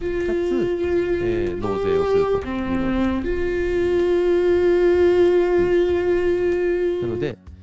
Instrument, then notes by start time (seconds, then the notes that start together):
viola
0.01 F4
1.61 G4
2.44 C4
3.24 F4